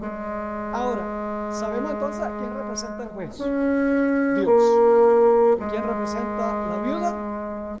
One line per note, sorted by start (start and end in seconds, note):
0.00 3.33 G#3
3.38 4.45 C#4
4.45 5.57 A#3
5.59 7.78 G#3